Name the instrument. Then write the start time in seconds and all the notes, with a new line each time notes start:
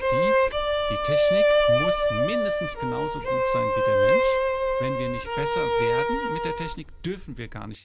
violin
0.00 C5
0.52 D5
2.74 A#4
3.24 C5
5.24 A#4